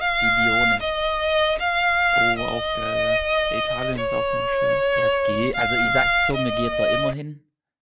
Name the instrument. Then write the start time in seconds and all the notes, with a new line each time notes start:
violin
0.00 F5
0.79 D#5
1.59 F5
2.36 D#5
3.97 C#5
5.53 F5
6.33 D#5